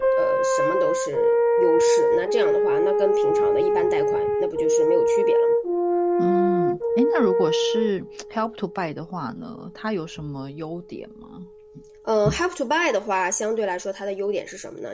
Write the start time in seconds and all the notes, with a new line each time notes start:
0.00 C5
1.13 A#4
2.25 G#4
4.54 A#4
5.63 F4
6.80 A#4
7.93 G#4